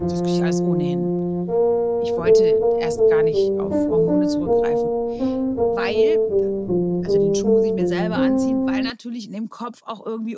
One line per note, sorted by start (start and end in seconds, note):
0.00 1.47 F3
1.47 2.21 A#3
2.24 2.60 A3
2.60 2.96 A#3
2.96 3.33 A3
3.33 3.70 G3
3.70 3.88 D4
3.88 4.07 A3
4.07 4.44 D4
4.46 5.19 A#3
5.19 5.56 C4
5.57 5.93 A#3
5.93 6.30 A3
6.30 6.67 G3
6.67 7.04 F3
7.07 7.43 G3
7.43 7.77 A3
7.77 8.14 F3
8.15 8.89 C4